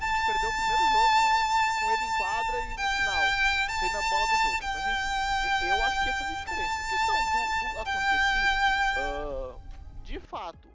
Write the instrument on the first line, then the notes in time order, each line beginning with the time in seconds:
violin
0.00 A5
2.77 G5
3.68 A5
4.60 G5
6.46 A5
7.85 G5